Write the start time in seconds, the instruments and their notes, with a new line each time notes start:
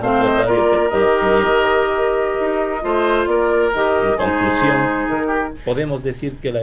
0.00 bassoon A3, clarinet C4, oboe C5, flute F5
0.25 flute D#5
0.45 bassoon A#3, clarinet F4, oboe A#4, flute D5
0.89 bassoon D#3, clarinet G4, flute D#5
2.39 bassoon D#4
2.81 bassoon A3, clarinet F4, oboe C5
3.25 bassoon A#3, oboe A#4, flute D5
3.73 bassoon D#3, clarinet G4, flute D#5
4.17 bassoon G#3, clarinet D#4, oboe G#4, flute C5
5.07 bassoon D#3, flute A#4
5.26 oboe G4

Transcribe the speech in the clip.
otras áreas del conocimiento. En conclusión, podemos decir que la